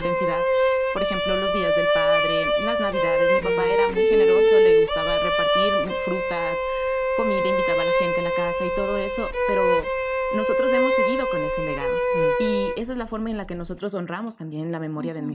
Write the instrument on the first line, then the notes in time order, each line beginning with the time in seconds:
violin
0.00 C5
0.96 D5
2.92 C5
3.42 A#4
3.94 A4
4.87 D5
5.88 C5
9.33 B4
9.83 C5
11.79 B4